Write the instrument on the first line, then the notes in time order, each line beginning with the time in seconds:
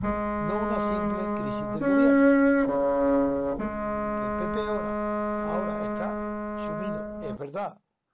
bassoon
0.02 G#3
1.79 C#4
2.66 C#3
3.58 G#3